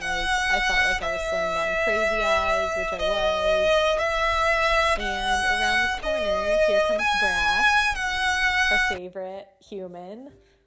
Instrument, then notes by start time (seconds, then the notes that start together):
violin
0.00 F#5
1.01 E5
2.99 D#5
3.98 E5
4.99 F#5
6.02 D#5
6.98 G#5
7.95 F#5